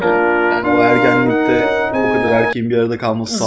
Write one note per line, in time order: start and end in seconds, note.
0.00 0.63 A#3
0.00 0.62 D4
0.00 0.62 F4
0.00 0.64 A#4
0.62 1.24 D4
0.62 1.26 F4
0.62 1.90 A#4
0.62 1.27 F5
1.24 1.56 D#4
1.24 2.53 D#4
1.24 1.92 F#5
1.59 1.91 C#4
1.92 2.24 C4
1.92 2.24 G#4
1.92 2.53 G#5
2.24 2.53 A#3
2.24 2.53 A#4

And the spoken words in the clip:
Hı. ya. Yani o ergenlikte o kadar erkeğin bir arada kalması Zor.